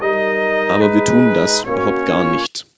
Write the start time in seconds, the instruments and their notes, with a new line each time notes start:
0.00 tuba G3, trombone D#4, horn A#4, trumpet D#5
0.80 tuba G#3, horn G#4, trumpet B4
1.64 tuba A#3, trombone C#4, horn F#4, trumpet C#5
2.06 horn F4